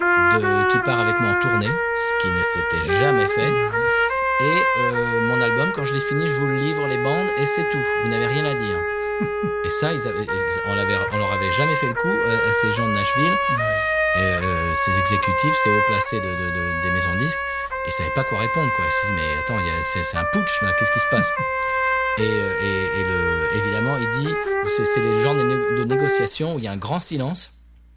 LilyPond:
\new Staff \with { instrumentName = "trumpet" } { \time 4/4 \tempo 4 = 73 f'8 fis'8 f'4 ais'4. g'8 | gis'8 ais'8 c''4 ais'4 gis'4~ | gis'1~ | gis'8 ais'4 c''4 ais'4 cis''8~ |
cis''8 dis''4 cis''4 c''4 cis''8~ | cis''4. c''2~ c''8~ | c''8 d''4. c''4 ais'4~ | ais'4. gis'16 g'16 gis'4. g'8 | }